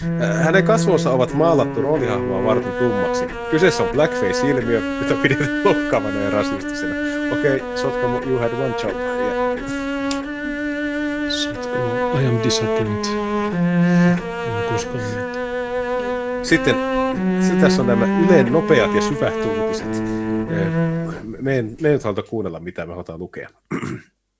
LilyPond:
\new Staff \with { instrumentName = "cello" } { \time 4/4 \tempo 4 = 91 e2 cis4 b,4 | b4 ais4 b4 cis'4 | d'4 cis'4 d'4. b8~ | b8 ais4 b4 cis'4 d'8~ |
d'4. b4 a4 gis8~ | gis8 f4 ais4 b4.~ | b4 c'4 fis4 g4 | gis4 a4 a,4 e4 | }